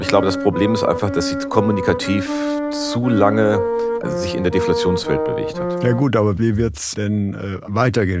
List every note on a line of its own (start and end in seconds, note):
0.00 0.50 C#4
0.50 1.01 B3
1.02 1.49 C#4
1.49 1.99 B3
1.99 2.25 C#4
2.25 3.00 D4
3.01 3.50 C#4
3.50 4.00 A#3
4.02 4.50 F3
4.50 5.00 A#3
5.03 5.53 D#3
5.53 6.03 F3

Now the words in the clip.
Ich glaube, das Problem ist einfach, dass sie kommunikativ zu lange also sich in der Deflationswelt bewegt hat. Ja gut, aber wie wird's denn äh, weitergehen?